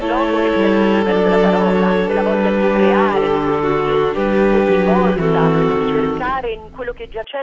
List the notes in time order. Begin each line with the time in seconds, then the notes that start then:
0.00 A3 E4 A4 C#5
0.55 G3
1.06 F#3 D4 D5
1.58 C#5
2.07 G3 B4
2.60 G4
3.11 D3 A4
3.62 F#4
4.14 G3 G4 B4
4.68 F#3
5.17 E3 C4 F#4 A4
5.73 D#3